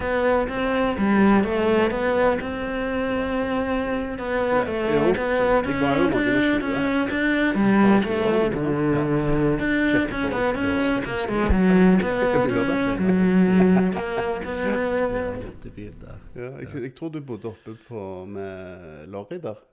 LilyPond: \new Staff \with { instrumentName = "cello" } { \time 4/4 \tempo 4 = 125 b4 c'4 g4 a4 | b4 c'2.~ | c'8. b4 a4 b4 cis'16~ | cis'8. d'4 cis'4 d'4 g16~ |
g8. a4 d2~ d16 | d'4 cis'8 b8 cis'4 ais8 gis8 | fis4 b4 cis'4 fis4~ | fis4 ais4 b2 | }